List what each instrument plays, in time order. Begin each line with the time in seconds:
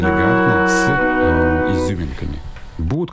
0.00 bassoon F#3, clarinet E4, oboe F#4, flute A#4
0.95 bassoon B2, clarinet D#4, flute B4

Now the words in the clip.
элегантное с э, изюминками. Будут,